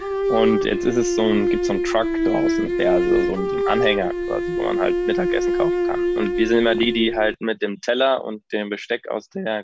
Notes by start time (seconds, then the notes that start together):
0.00 G4
0.69 F4
2.00 E4
2.67 F4
3.35 G4
4.00 F4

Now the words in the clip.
Und jetzt ist es so ein, gibt so einen Truck draußen, der also so ein, so ein Anhänger quasi, wo man halt Mittagessen kaufen kann. Und wir sind immer die, die halt mit dem Teller und dem Besteck aus der